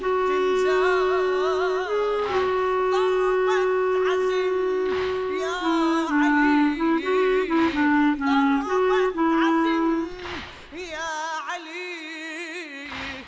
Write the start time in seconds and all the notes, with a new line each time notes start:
0.00 F#4
1.85 G#4
2.29 F#4
5.60 E4
6.07 D4
6.76 E4
7.02 F#4
7.46 E4
7.72 D4
8.16 C#4
8.65 F#4
9.14 E4